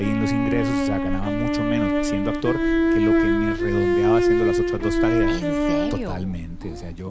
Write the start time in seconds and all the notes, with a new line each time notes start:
0.00 C#4
1.24 D4
2.43 E4
3.58 F4
4.81 E4
5.40 D4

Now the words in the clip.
ahí en los ingresos, o sea, ganaba mucho menos siendo actor que lo que me redondeaba haciendo las otras dos tareas. ¿En serio? Totalmente, o sea, yo,